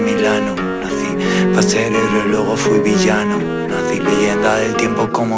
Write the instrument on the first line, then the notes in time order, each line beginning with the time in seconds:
cello
0.00 C4
0.59 A#3
0.89 G#3
1.15 F#3
1.73 G#3
2.29 C#3
2.85 F#3
3.12 G#3
3.42 A#3
3.69 B3
3.96 C#4
4.26 B3
4.53 A#3
4.85 G#3